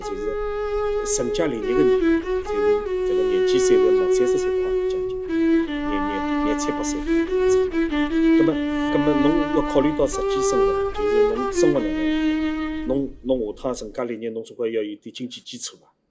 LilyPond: \new Staff \with { instrumentName = "viola" } { \time 4/4 \tempo 4 = 148 gis'1 | fis'4 e'8 fis'8 gis'4 fis'4~ | fis'1~ | fis'4 e'4 d'2~ |
d'4. e'8 fis'4 e'8 d'8 | e'4 d'2.~ | d'4 g'2 gis'4 | g'8 f'8 dis'2. | }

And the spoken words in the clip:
就是成家立业个年龄了，侪是这个廿几岁侪毛三十岁快了将近，对伐？廿廿廿七八岁搿能介样子个年龄。葛么，葛么侬要考虑到实际生活嗯，就是侬生活哪能弄法呢？侬侬下趟成家立业，侬总归要有点经济基础伐？